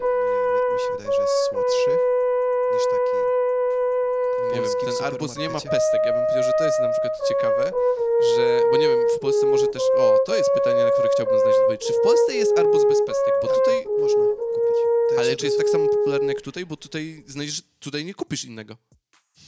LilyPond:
\new Staff \with { instrumentName = "horn" } { \time 4/4 \tempo 4 = 117 b'2 cis''4 b'4~ | b'1~ | b'2~ b'8 cis''8 dis''4~ | dis''2 cis''4 b'8 ais'8~ |
ais'2 gis'4 c''4 | cis''2 c''4 ais'4 | gis'4. cis''8. c''8. gis'4 | ais'2 gis'2 | }